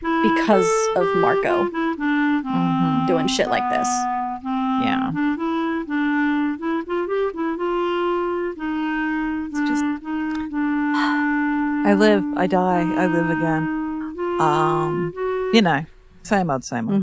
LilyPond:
\new Staff \with { instrumentName = "clarinet" } { \time 4/4 \tempo 4 = 123 e'4 a'4 g'4 f'8 e'8 | d'4 c'2 b4~ | b4 c'4. d'8 e'4 | d'4. e'8 f'8 g'8 e'8 f'8~ |
f'4. dis'2 d'8~ | d'8 dis'4 d'2~ d'8~ | d'2 dis'2~ | dis'4 f'2 fis'4 | }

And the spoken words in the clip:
because of Marco Mm-hmm. doing shit like this. Yeah. It's just I live, I die, I live again. Um, you know, same old, same old.